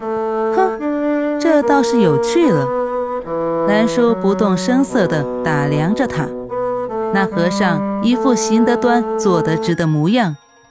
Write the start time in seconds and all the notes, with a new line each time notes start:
0.00 A3
0.79 D4
1.61 A#3
2.39 B3
3.24 E3
4.06 F#3
4.87 B2
6.48 B3
6.88 A3
7.30 G3
8.10 A3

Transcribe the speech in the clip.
哼，这倒是有趣了。兰叔不动声色地打量着他，那和尚一副行得端、坐得直的模样，